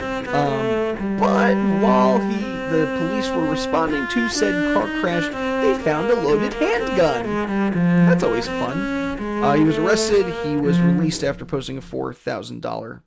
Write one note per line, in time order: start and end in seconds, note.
0.00 0.24 C4
0.25 0.46 B3
0.46 0.94 A3
0.99 2.40 G3
2.40 3.85 C4
3.90 4.34 F4
4.34 4.83 D4
4.83 5.07 D#4
5.10 5.32 D4
5.32 5.80 C4
5.80 6.28 A#3
6.30 6.51 G#3
6.51 6.75 A#3
6.79 7.02 C4
7.02 7.24 A#3
7.24 7.48 G#3
7.48 7.72 G3
7.74 8.20 F3
8.20 8.45 A#3
8.45 8.69 C4
8.69 9.17 C#4
9.18 9.66 G#3
9.66 10.14 A3
10.14 10.63 A#3
10.63 11.12 F3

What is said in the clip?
Um, but while he the police were responding to said car crash, they found a loaded handgun. That's always fun. Uh, he was arrested. He was released after posting a $4,000